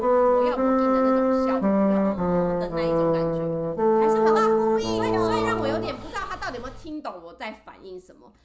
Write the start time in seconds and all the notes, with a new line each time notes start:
0.00 B3
0.55 C4
1.60 G3
2.16 F3
2.68 E3
3.76 A3
4.80 A2